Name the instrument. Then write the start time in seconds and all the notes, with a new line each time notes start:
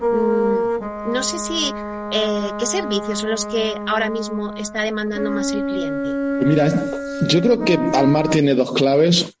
bassoon
0.00 A#3
0.79 G#3
5.14 C#4
7.58 D#4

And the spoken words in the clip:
Mm, no sé si eh, ¿qué servicios son los que ahora mismo está demandando más el cliente? Pues mira, yo creo que Almar tiene dos claves.